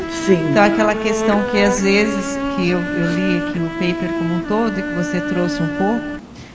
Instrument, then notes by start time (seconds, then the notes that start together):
cello
0.00 E4
0.88 A3
1.34 B3
1.78 C#4
2.66 D4
3.57 E4
4.43 D4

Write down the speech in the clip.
Sim. Então, aquela questão que às vezes, que eu, eu li aqui o paper como um todo, e que você trouxe um pouco,